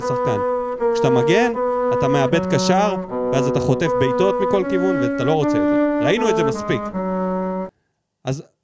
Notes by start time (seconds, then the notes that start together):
0.00 B3
0.79 A#3
1.53 B3
2.30 F#3
3.07 B2
3.83 B3
4.60 C#4
5.40 D4
6.15 A3
6.52 G#3
6.92 F#3